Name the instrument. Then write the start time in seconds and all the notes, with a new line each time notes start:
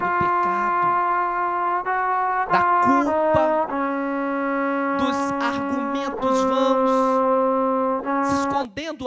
trombone
0.00 F4
1.85 F#4
2.49 F4
3.06 D#4
3.69 C#4
6.19 C4
8.03 C#4